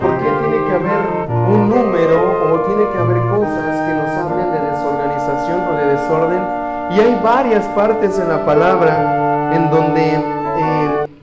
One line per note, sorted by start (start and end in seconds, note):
0.00 0.20 C3
0.00 0.20 D#4
0.00 0.85 G4
0.00 1.26 C5
0.20 0.42 D3
0.20 0.42 F4
0.42 0.84 D#3
0.42 0.84 G4
0.84 1.26 F3
0.84 1.06 F4
0.84 1.28 A4
1.06 1.28 D#4
1.27 1.67 A#2
1.27 1.70 D4
1.27 1.71 F4
1.27 1.70 A#4
1.67 2.10 A#3
1.67 2.12 G4
1.67 2.54 C5
1.67 2.53 D#5
2.12 2.54 A3
2.12 3.40 F4
2.53 2.96 A#3
2.53 8.50 A#4
2.53 3.38 D5
2.96 3.39 A#2
3.40 4.26 D#3
3.40 4.25 D#4
3.40 4.25 G5
4.25 7.85 A#3
4.25 8.51 D4
4.25 8.08 F5
7.85 8.06 A3
8.08 8.50 G3
8.08 8.73 E5
8.50 8.92 A3
8.50 8.94 C#4
8.50 10.63 A4
8.73 9.35 F5
8.94 9.78 D3
8.94 10.43 D4
9.35 10.20 F#5
9.78 10.42 D4
10.22 10.85 A5
10.43 10.64 C#4
10.43 10.61 E4
10.61 10.85 B3
10.61 11.04 F#4
10.61 11.05 D5
10.85 11.05 A3
10.85 10.95 G#5
10.96 11.05 F#5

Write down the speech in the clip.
¿Por qué tiene que haber un número o tiene que haber cosas que nos hablen de desorganización o de desorden? Y hay varias partes en la palabra en donde eh,